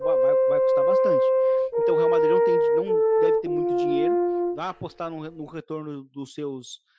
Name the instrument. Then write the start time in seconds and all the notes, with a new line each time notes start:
horn
0.00 C5
1.72 A#4
2.86 A4
3.44 F4